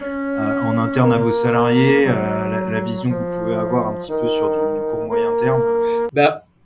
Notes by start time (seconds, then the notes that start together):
0.00 C#4
1.01 A#3
2.03 F#3
3.08 F3
4.07 D#3
5.08 A#3